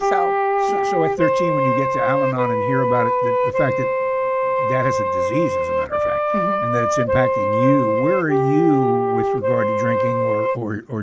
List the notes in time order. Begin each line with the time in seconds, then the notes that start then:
0.00 G4
1.17 C5
2.35 B4
3.52 C5
5.89 D5
7.06 C5
8.24 G4
9.41 C5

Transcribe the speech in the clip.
So, so, yeah. so, at 13, when you get to Al Anon and hear about it, the, the fact that dad has a disease, as a matter of fact, mm-hmm. and that it's impacting you, where are you with regard to drinking or, or, or